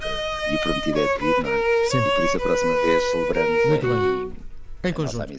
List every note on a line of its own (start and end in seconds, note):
0.00 0.95 D#5
0.95 1.18 C#5
1.20 1.44 B4
1.44 1.90 A#4
1.90 2.37 C#5
2.37 3.33 B4
3.33 3.80 A#4
3.82 4.30 F#4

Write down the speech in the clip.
eh, e o prometido é devido, não é? Sim. E por isso a próxima vez celebramos Muito em, Em conjunto.